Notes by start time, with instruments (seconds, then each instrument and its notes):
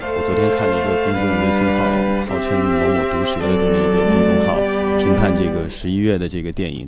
0.00 cello A3, viola A4, violin C5 F5
1.13 cello G3, viola D4, violin B4
2.26 cello C4, viola C4, violin G4 E5
3.38 cello F#3, violin A4 D5
4.51 cello G3, viola B3, violin G4